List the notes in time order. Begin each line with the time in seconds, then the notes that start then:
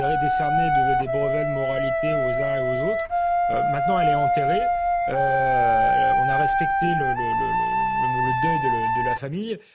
0.00 F#5
1.05 E5
3.09 F5
5.12 G5
7.15 A5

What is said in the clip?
décerner des brevets de moralité aux uns et aux autres. maintenant, elle est enterrée. Euh, on a respecté le, deuil de, la famille.